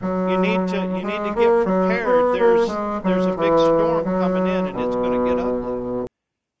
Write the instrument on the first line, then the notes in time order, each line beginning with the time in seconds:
bassoon
0.01 F#3
1.02 G#3
1.35 A#3
1.65 F#3
2.04 B3
2.38 A#3
2.66 G#3
3.03 F#3
3.36 E3
4.04 F#3
4.72 B2